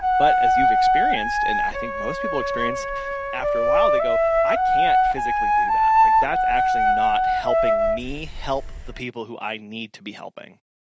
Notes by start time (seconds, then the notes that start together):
0.00 F#5
1.13 G#5
1.72 C#5
3.42 D5
3.98 E5
4.56 F#5
5.16 G#5
5.68 A5
6.30 F#5
7.42 E5